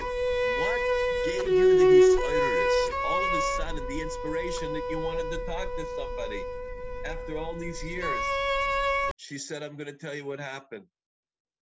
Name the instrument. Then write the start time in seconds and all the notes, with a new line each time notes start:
viola
0.00 B4
1.45 F#4
2.17 B4
2.91 C#5
3.63 B4
8.01 C#5